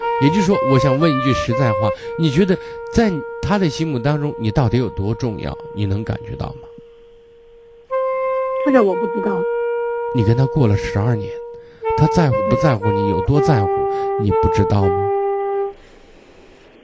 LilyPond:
\new Staff \with { instrumentName = "saxophone" } { \time 4/4 \tempo 4 = 122 ais'4 c''4 d''4 c''4 | ais'1~ | ais'1~ | ais'1 |
c''2 ais'2~ | ais'1 | a'4 c''4 ais'4 g'4~ | g'4 a'4 g'2 | }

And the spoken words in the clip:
也就是说，我想问一句实在话，你觉得在他的心目当中，你到底有多重要？你能感觉到吗？这个我不知道。你跟他过了十二年。他在乎不在乎你有多在乎，你不知道吗？